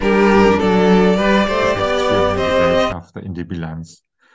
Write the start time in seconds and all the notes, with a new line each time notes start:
0.00 G3 D4 G4 A#4
0.58 F#3 A4 D5
1.17 G3 G4 B4
1.47 A3 C5
1.77 B3 D5
2.35 C4 C5 D#5